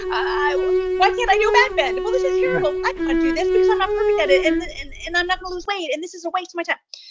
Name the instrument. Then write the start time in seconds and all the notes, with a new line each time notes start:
viola
0.00 F#4
1.27 G#4
1.69 F#4
2.98 E4
3.38 F#4
3.83 G#4
4.24 F#4
4.43 E4